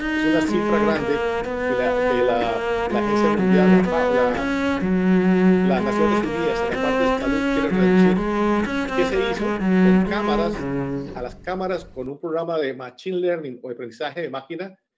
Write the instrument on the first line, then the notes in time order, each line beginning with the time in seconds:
cello
0.00 D#4
0.48 G#3
0.97 A#3
1.44 B3
2.43 A#3
2.90 G#3
3.38 F#3
3.84 B3
4.37 C#4
4.81 F#3
5.78 G#3
6.24 A#3
6.75 C4
7.21 C#4
7.70 F#3
8.16 G#3
8.65 C#4
8.88 C4
9.12 A#3
9.38 G#3
9.60 F#3
10.06 G#3
10.58 C#3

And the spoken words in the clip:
Es una cifra grande que la, que la, Agencia Mundial, la, la, las Naciones Unidas en la parte de salud quiere reducir. ¿Qué se hizo? Con cámaras, a las cámaras con un programa de Machine Learning o de aprendizaje de máquina,